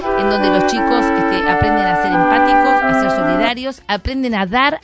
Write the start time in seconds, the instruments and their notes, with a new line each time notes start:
0.00 bassoon E4, clarinet G4, oboe B4, flute G5
0.38 bassoon D4, clarinet F#4
0.73 bassoon C#4, clarinet E4, oboe A4
1.41 bassoon D4, clarinet D4, flute F#5
2.10 bassoon B3, oboe G4, flute G5
2.79 clarinet C4, bassoon C4, flute E5
3.17 clarinet D4